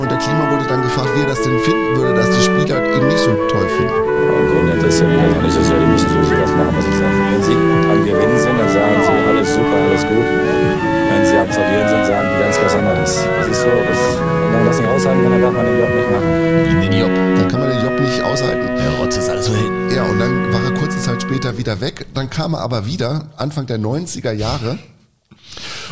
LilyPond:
<<
  \new Staff \with { instrumentName = "trumpet" } { \time 4/4 \tempo 4 = 89 a'4. b'8 cis''4 d''4 | e''8 d''8 cis''4 b'2 | a'2 b'4 cis''4 | d''8. e''4~ e''16 fis''4. gis''8 |
a''4 gis''8 fis''8 e''4 fis''8 e''8 | dis''4 cis''2 dis''4 | e''2 dis''2~ | dis''4 cis''2. | }
  \new Staff \with { instrumentName = "horn" } { \time 4/4 e'4 fis'8 gis'8 a'2 | b'4. a'4. gis'4 | e'4 fis'4 g'2 | fis'8. g'16 a'2. |
cis''4 dis''4 cis''2 | b'2 ais'4 b'4~ | b'4 ais'4 fis'2~ | fis'1 | }
  \new Staff \with { instrumentName = "viola" } { \time 4/4 cis'4 d'4 e'4 fis'4 | e'4. fis'16 g'16 fis'4 e'8 d'8 | cis'4 d'2 e'4 | a8 d'4 cis'8 d'4 fis'4 |
e'4 dis'4 gis'4 fis'4~ | fis'4 gis'4 fis'2 | e'4 cis'4 b2~ | b4 ais2. | }
  \new Staff \with { instrumentName = "cello" } { \time 4/4 a2. fis4 | gis4 a4 d4 e4 | a,4 d4 g4 e4 | d4 a,4 d4 d'4 |
cis'4 c'4 cis'8 b8 ais4 | b4 e4 fis4 b,4 | e4 fis4 b,2~ | b,4 fis2. | }
>>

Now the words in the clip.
Und der Klima wurde dann gefragt, wie er das denn finden würde, dass die Spieler ihn nicht so toll finden. Im Grunde interessiert mich das auch nicht so sehr. Die müssen sowieso das machen, was ich sage. Wenn sie am Gewinnen sind, dann sagen sie alles super, alles gut. Wenn sie am Verlieren sind, sagen die ganz was anderes. Das ist so. Das, wenn man das nicht aushalten kann, dann darf man den Job nicht machen. In den Job. Dann kann man den Job nicht aushalten. Er rotzt das alles so hin. Ja, und dann war er kurze Zeit später wieder weg. Dann kam er aber wieder, Anfang der 90er Jahre.